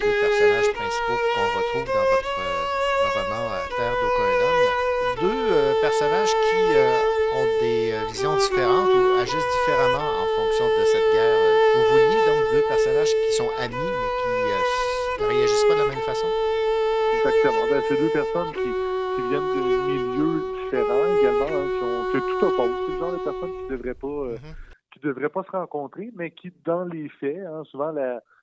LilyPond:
\new Staff \with { instrumentName = "violin" } { \time 4/4 \tempo 4 = 81 gis'4 ais'4. c''8 cis''4~ | cis''4 b'2 a'4~ | a'2. g'8 fis'8~ | fis'8 b'4 a'2~ a'8~ |
a'2~ a'8 b'4.~ | b'8 gis'4 a'2~ a'8~ | a'4 fis'2. | gis'4 fis'2. | }